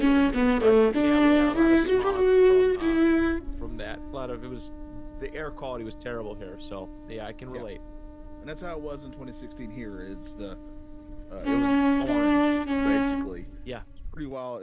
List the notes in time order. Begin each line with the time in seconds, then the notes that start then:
0.00 C#4
0.33 B3
0.61 A3
0.94 D4
1.55 E4
1.86 F#4
2.02 G4
2.14 F#4
2.81 E4
3.39 D4
11.44 C#4
12.06 D4
12.66 C#4